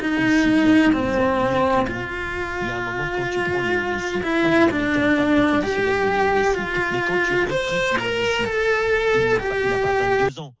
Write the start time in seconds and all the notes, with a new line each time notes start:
0.00 D#4
0.92 C4
1.87 F4
4.22 E4
4.70 D4
5.62 G4
6.54 F4
7.50 C5
7.98 A#4
8.45 A4
9.39 G4